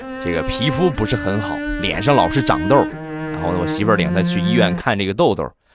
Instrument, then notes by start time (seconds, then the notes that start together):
cello
0.00 C4
0.95 D4
1.95 D#4
2.92 D#3
3.81 F3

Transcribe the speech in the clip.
这个皮肤不是很好，脸上老是长痘，然后呢，我媳妇儿领她去医院看这个痘痘，